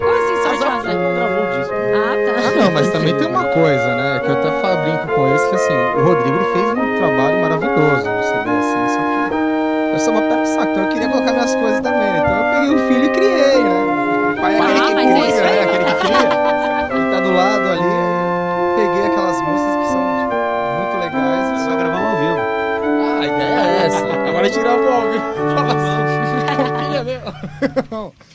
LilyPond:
<<
  \new Staff \with { instrumentName = "trumpet" } { \time 4/4 \tempo 4 = 71 cis''4 f''4 dis''2 | f''4 fis''4 f''8 dis''8 cis''4 | dis''4 f''8 fis''8 gis''4 g''4~ | g''4 gis''4 g''8 f''8 dis''4 |
f''4 g''4 f''4 g''4 | e''4 a''2. | g''2 a''8 g''8 fis''4 | e''2 d''2 | }
  \new Staff \with { instrumentName = "horn" } { \time 4/4 ais'4 cis''4 c''2 | cis''2 c''4 ais'4 | gis'2 ais'2~ | ais'4 c''4 d''4 c''4 |
ais'8 gis'8 g'4 c''4 d''4 | c''2. d''4~ | d''4 c''8 ais'8 a'2 | b'4 a'2. | }
  \new Staff \with { instrumentName = "trombone" } { \time 4/4 f'4 gis'2.~ | gis'4 cis'8 dis'8 f'2 | dis'4 cis'8 dis'8 f'4 dis'4~ | dis'2 d'4 g'4 |
f'4 dis'2 d'4 | g'4 f'2.~ | f'4 e'2~ e'8 d'8~ | d'8 cis'16 b16 cis'4 fis'2 | }
  \new Staff \with { instrumentName = "tuba" } { \time 4/4 ais4 f8 fis8 gis2 | cis'4 ais4 a4 ais4 | c'4 cis'4 d'4 dis'4~ | dis'4 c'4 b4 c'4 |
d'4 dis'4 a4 b4 | c'4 f4 f'8 e'8 d'8 c'8 | ais4 c'4 cis'4 d'4 | g4 a4 d2 | }
>>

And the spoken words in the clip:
Como assim, sorte azar ou porque azar? ele não gravou o disco, né? Ah, tá. Ah, não, mas também tem uma coisa, né? Que eu até falo, brinco com eles, que assim, o o Rodrigo ele fez um trabalho maravilhoso no CD, assim, só que eu sou uma pé no saco, então eu queria colocar minhas coisas também, né? Então eu peguei o filho e criei, né? O pai é Ah, aquele que mas é cuida, né? aí. Aquele que cria. Quem tá do lado ali, aí eu peguei aquelas músicas que são, tipo, muito legais e Agora só... vai gravar um ao vivo. Ah, a ideia é essa. Agora a gente gravou ao vivo. Fala vivão. assim, é meu.